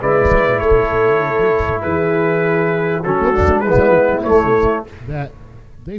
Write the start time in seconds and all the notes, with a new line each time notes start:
0.00 G#3 E4 B4 D5
0.59 A3 A4 C#5
1.81 E3 G#4 B4
3.03 F#3 C#4 F#4 A4
3.34 D4
3.60 G#3 E4 B4
3.68 B3
4.23 A3 C#5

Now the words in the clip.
be in a subway station or under a bridge somewhere. You go to some of these other places that they